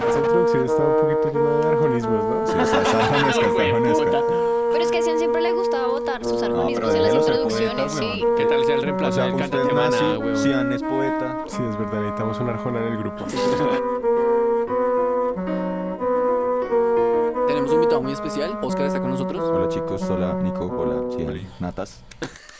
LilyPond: \new Staff \with { instrumentName = "bassoon" } { \time 4/4 \tempo 4 = 90 ais4 dis4 ais4 a4~ | a4 ais2.~ | ais4~ ais16 ais,4 dis4 gis8.~ | gis16 ais4 fis4 b4 cis'8.~ |
cis'16 dis'4 gis2~ gis8. | b4 ais4 b4 fis4 | b4 ais4 b8 ais8 gis4 | fis4 e4 fis4 b,4 | }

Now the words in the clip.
Esa introducción está un poquito llena de arjonismos, ¿no? Sí, está, está arjonesca, está arjonesca. Pero es que a Cian siempre le gustaba votar sus No, pero arjonismos en las déjelo ser introducciones, poeta, sí. weón. ¿Qué tal sea el O reemplazo sea, del cantante maná, huevón? Cian es poeta. Sí, es verdad, necesitamos una arjona en el grupo. Tenemos un invitado muy especial. Oscar está con nosotros. Hola chicos, hola Nico, hola Cian. Natas.